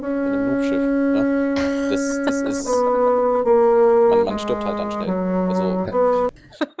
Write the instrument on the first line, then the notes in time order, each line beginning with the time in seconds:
bassoon
0.00 C#4
2.64 B3
3.43 A#3
4.28 G#3
5.06 F#3
5.91 B3